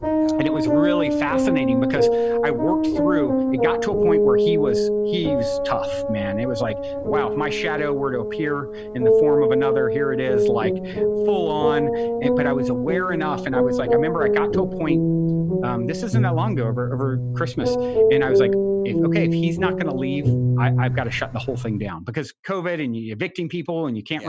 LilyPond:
\new Staff \with { instrumentName = "tuba" } { \time 4/4 \tempo 4 = 92 dis'4 d'4 c'4 ais4 | dis'8 d'8 c'8 ais8 gis2 | cis'2~ cis'8. gis4~ gis16~ | gis4.~ gis16 a2 gis16~ |
gis16 fis8 gis4 ais4 b4 fis16~ | fis8. b8 ais8 gis8 fis8 e4 fis16~ | fis8. b,2~ b,16 b8 a8 | g4 e4 fis4 b,4 | }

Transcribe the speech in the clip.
yeah. And it was really fascinating because I worked through, it got to a point where he was, he was tough, man. It was like, wow, if my shadow were to appear in the form of another, here it is, like full on. But I was aware enough. And I was like, I remember I got to a point, um, this isn't that long ago over, over Christmas. And I was like, if, okay, if he's not going to leave, I, have got to shut the whole thing down because COVID and you evicting people and you can't yeah.